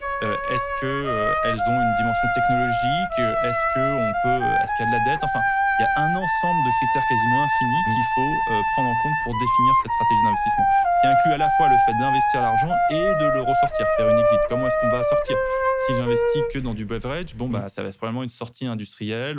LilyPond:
\new Staff \with { instrumentName = "flute" } { \time 4/4 \tempo 4 = 116 cis''2 dis''4 f''4~ | f''2 e''2 | f''8 g''8 gis''4 g''2 | a''1~ |
a''2 b''16 c'''8. ais''4 | gis''8 g''8 f''4 g''4 gis''4 | g''8 f''8 dis''4 f''8 dis''8 d''4 | dis''4 d''8 c''4. ais'4 | }